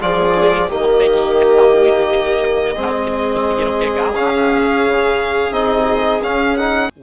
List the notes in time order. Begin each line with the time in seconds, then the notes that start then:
0.00 F3 F4 G#4 D5
0.68 D#3 A#3 G4 D#5
2.75 G#3 C4 G#4
4.14 C#4 F5
4.86 C#3
5.51 C4 D#4 D#5
6.22 C#4 F5
6.56 D#4 F#5